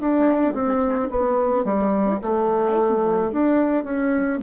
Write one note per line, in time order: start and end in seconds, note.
0.00 0.54 D4
0.54 1.09 C4
1.10 1.64 B3
1.64 2.20 G3
2.22 3.31 A3
3.31 3.83 D4
3.83 4.39 C#4